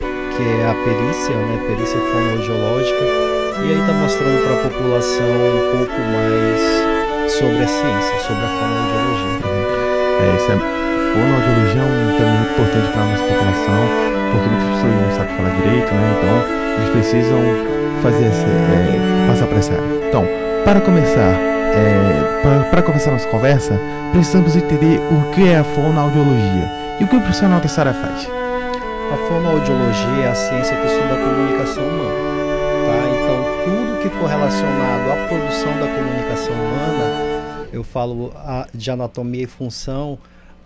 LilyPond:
<<
  \new Staff \with { instrumentName = "violin" } { \time 4/4 \tempo 4 = 51 b'4. cis''8 d''4 e''4 | d''4 e''4 fis''2 | d''4 e''4 fis''2 | e''2. fis''4~ |
fis''4 e''2. | fis''1~ | fis''4 e''2 d''4~ | d''4 e''2 fis''4 | }
  \new Staff \with { instrumentName = "violin" } { \time 4/4 fis'2 b'2~ | b'4 a'4. b'8 cis''4 | b'4. a'4. b'4~ | b'4 a'2.~ |
a'1~ | a'1 | b'2 a'8 g'8 fis'4~ | fis'4 b'4 a'2 | }
  \new Staff \with { instrumentName = "viola" } { \time 4/4 d'4. e'8 fis'4 g'4 | fis'4 e'4 d'4 cis'4 | fis'4 e'4 d'2~ | d'4 cis'8 d'8 e'4. d'16 cis'16 |
d'4 cis'2. | d'1~ | d'2 cis'4 d'4~ | d'2 cis'4 a4 | }
  \new Staff \with { instrumentName = "cello" } { \time 4/4 b2~ b8 a8 g8 a8 | b4 cis'4 d'4 ais4 | b4 cis'4 d'8 cis'8 b8 a8 | g4 a8 b8 cis'8 a8 d8 e8 |
fis8 d8 a2. | d2. d'8 cis'8 | b8 a8 g4 a4 d4~ | d4 g4 a4 d4 | }
>>